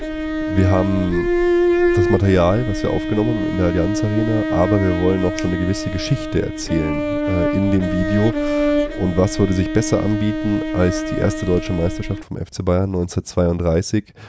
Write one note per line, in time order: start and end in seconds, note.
0.00 1.11 D#4
1.11 2.21 F4
2.21 6.66 D#4
6.67 7.78 D4
7.80 8.33 D#4
8.33 8.88 D4
8.89 12.22 D#4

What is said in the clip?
wir haben das Material, was wir aufgenommen haben in der Allianz Arena, aber wir wollen noch so eine gewisse Geschichte erzählen äh, in dem Video. Und was würde sich besser anbieten als die erste deutsche Meisterschaft vom FC Bayern 1932,